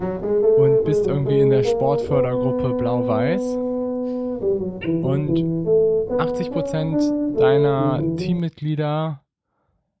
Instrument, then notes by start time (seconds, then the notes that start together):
tuba
0.00 F#3
0.21 G#3
0.42 A3
0.84 G#3
1.03 F#3
1.24 G#3
1.64 A#3
2.09 B3
4.41 G3
4.59 F#3
4.84 E3
5.02 F#3
5.27 E3
5.65 A3
6.09 B3
6.50 C#4
6.91 D4
7.35 A3
7.76 D3
7.98 E3
8.18 F#3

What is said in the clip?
und bist irgendwie in der Sportfördergruppe Blau-Weiß und 80 Prozent deiner Teammitglieder